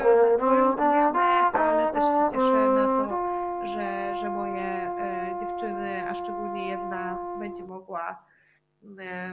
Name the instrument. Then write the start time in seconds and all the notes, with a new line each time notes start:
trombone
0.00 A#3
0.38 C4
0.78 D4
1.13 F4
1.57 D#4
1.93 D4
2.32 C4
3.08 F4